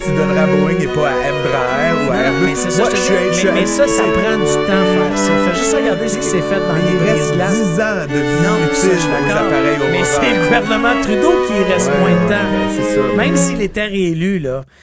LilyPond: <<
  \new Staff \with { instrumentName = "violin" } { \time 4/4 \tempo 4 = 141 cis''2 dis''2 | e''4 fis''4 d''2~ | d''4 cis''4 d''2 | e''4. d''2~ d''8~ |
d''2. fis''4~ | fis''4 gis''4 e''4 fis''4 | g''4 fis''8 e''8 dis''2 | cis''4 dis''4 c''4 cis''4 | }
  \new Staff \with { instrumentName = "violin" } { \time 4/4 ais'2 b'2~ | b'4 fis'2. | e'2 fis'4 a'4 | b'4 a'4 fis'2~ |
fis'2. a'4~ | a'4 b'4 a'2 | b'4 cis''4 b'2~ | b'4 ais'4 gis'2 | }
  \new Staff \with { instrumentName = "viola" } { \time 4/4 fis'1 | b4 cis'4 b2~ | b4 a2 d'4~ | d'4 cis'4 a2~ |
a2. d'4~ | d'2 e'4 d'4~ | d'4 cis'4 fis'4 gis'4~ | gis'4 dis'2 cis'4 | }
  \new Staff \with { instrumentName = "cello" } { \time 4/4 fis2 b4 ais4 | gis4 ais4 b2 | gis4 a4 d4 fis4 | g4 a4 d2~ |
d2. d'4 | cis'4 b4 cis'4 d'4 | b4 ais4 b4 gis8 fis8 | f4 g4 gis4 f4 | }
>>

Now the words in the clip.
tu donnerais à Boeing et pas à Embraer ou à Non, Airbus? mais ça, Moi, je te je dis. suis- je mais, suis- mais ça, prend du temps faire ça. Fais juste regarder ce qui s'est fait dans Mais les brise-glaces. 10 ans de vie Non, ça, utile aux appareils Aurora. Mais c'est le gouvernement Trudeau qui reste Ouais, moins de ouais, temps. ben, ça. mais- Même s'il était réélu, là,